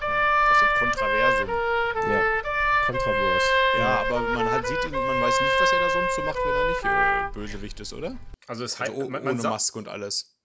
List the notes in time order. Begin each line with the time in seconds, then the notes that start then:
0.00 D5
0.96 C5
1.47 A#4
1.94 A4
2.43 D5
2.92 C5
4.14 A#4
4.37 A4
4.63 B4
4.92 C5
6.34 B4
6.82 G4